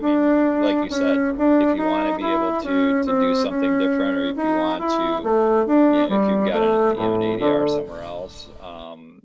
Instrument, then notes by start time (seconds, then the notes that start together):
bassoon
0.00 D4
0.90 C#4
1.38 D4
1.76 D#4
2.20 E4
2.63 C#4
3.05 C4
3.48 C#4
4.36 D#4
4.79 E4
5.23 A3
5.66 D4
6.08 G3
6.52 A3
6.95 A2
7.39 D3